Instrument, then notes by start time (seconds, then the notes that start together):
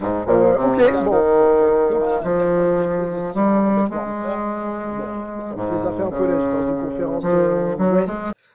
bassoon
0.00 G#2
0.27 A#2
0.56 C3
0.82 C#3
1.10 D#3
2.23 F3
3.34 G3
3.89 G#3
5.55 G#2
6.10 C#3
7.21 F3
7.78 F#3
8.06 G#3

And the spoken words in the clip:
Euh, ok, Ça- bon, bon, on- Il y aura Daquan Jeffries aussi en, en bench warmer. Je veux Bon, euh, bon. ça fait ça fait un peu neige dans une conférence euh, Ouest